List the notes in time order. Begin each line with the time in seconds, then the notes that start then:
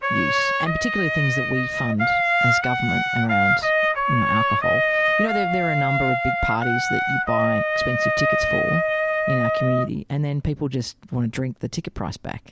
0.01 C#5
0.65 D#5
1.98 F5
2.62 F#5
3.28 F5
3.61 D#5
3.95 C#5
4.61 D#5
5.28 F5
6.60 F#5
7.26 D#5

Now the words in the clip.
use and particularly things that we fund as government around you know alcohol. You know, there there are a number of big parties that you buy expensive tickets for in our community, and then people just want to drink the ticket price back.